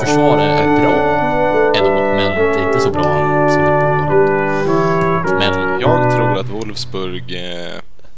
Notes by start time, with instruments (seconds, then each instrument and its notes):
0.00 tuba D3, trombone D4, horn A4, trumpet F#5
0.62 tuba D4
0.93 tuba C#4
1.20 tuba B3, horn B4
1.52 tuba A3
1.75 tuba G3, trumpet E5
2.35 tuba A3, trombone C#4, horn A4
2.65 horn G4
2.91 tuba D3, trombone D4, horn F#4, trumpet D5
4.06 tuba G3, horn G4, trumpet B4
4.65 tuba E3, trombone E4, trumpet C#5
5.23 tuba F#3, trombone C#4, horn F#4, trumpet A#4
5.81 tuba B2, trombone D4, trumpet B4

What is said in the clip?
försvar är bra ändå, men det är inte så bra Mm. som det borde vara. Typ. Men Jag tror att Wolfsburg eh,